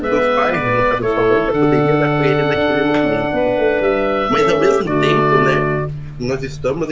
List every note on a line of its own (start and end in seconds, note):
0.00 1.01 G#3
0.00 1.02 B3
0.00 1.02 B4
0.00 0.52 E5
0.52 1.01 D5
1.01 1.52 A3
1.01 1.52 E4
1.01 3.31 A4
1.01 1.52 C#5
1.52 2.53 D3
1.52 4.32 D4
1.52 3.82 F#5
2.54 3.03 D4
3.03 3.28 C#4
3.32 3.57 B3
3.32 4.31 B4
3.57 3.80 A3
3.80 4.31 G3
3.80 4.83 E5
4.31 4.85 A3
4.31 4.82 C#4
4.31 4.56 A4
4.57 4.83 G4
4.82 5.87 D3
4.82 5.84 A3
4.82 5.88 F#4
4.82 5.87 D5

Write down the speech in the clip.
seus pais, no caso sua mãe, né, poderia dar para ele naquele momento. Mas ao mesmo tempo, né, nós estamos